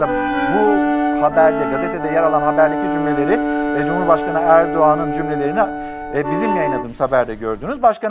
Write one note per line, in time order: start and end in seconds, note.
0.00 0.30 B3
0.00 1.29 D4
0.00 0.67 B4
0.00 0.63 G5
0.30 0.62 C#4
0.63 1.29 D4
0.63 6.86 A4
0.63 1.28 F#5
1.29 1.94 A3
1.29 1.94 C#4
1.29 1.96 E5
1.96 6.20 D3
1.96 6.20 D4
1.96 6.20 F#5
6.20 6.86 D4
6.20 6.86 F#4
6.20 6.87 A5